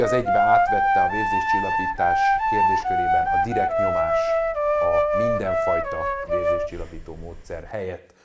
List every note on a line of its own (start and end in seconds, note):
0.00 0.22 D#5
0.24 0.66 F5
0.66 1.08 G5
1.08 1.95 A5
1.97 2.38 G5
2.38 2.81 A5
2.82 3.24 F#5
3.24 3.46 G5
3.49 3.68 F#5
3.68 4.54 E5
4.54 5.40 D5
5.43 5.84 E5
5.84 6.27 C#5
6.28 6.71 D5